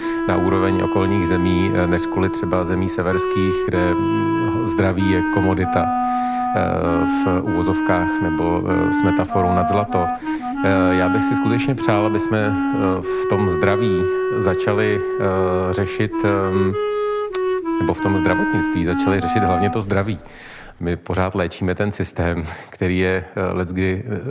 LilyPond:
\new Staff \with { instrumentName = "clarinet" } { \time 4/4 \tempo 4 = 97 e'1~ | e'4 fis'4 e'2 | dis'4 b2 cis'4 | dis'2 d'4 ais4 |
b8 dis'16 b16 cis'2 e'4 | cis'4 fis'2.~ | fis'2 e'8 fis'8 gis'4 | fis'8 e'8 dis'4. cis'8 b4 | }